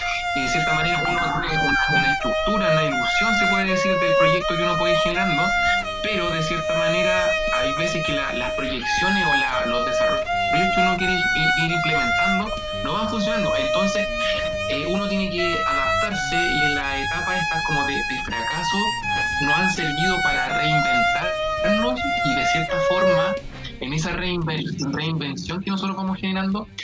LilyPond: \new Staff \with { instrumentName = "violin" } { \time 4/4 \tempo 4 = 82 f''2 g''4 dis''4 | f''4 cis''4 dis''4 f''4 | dis''1 | gis''4 dis''4 f''4 fis''4 |
f''4 dis''2.~ | dis''4 e''4 fis''4 gis''4~ | gis''4 ais''4 gis''4 fis''4 | f''4 dis''4 f''4 cis''4 | }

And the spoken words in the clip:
y de cierta manera uno tiene una, estructura, una ilusión, se puede decir, del proyecto que uno puede ir generando, pero de cierta manera hay veces que las proyecciones o los desarrollos que uno quiere ir, implementando no van funcionando. Entonces, eh, uno tiene que adaptarse y en la etapa estas como de fracaso no han servido para reinventar y de cierta forma en esa reinvención que nosotros vamos generando,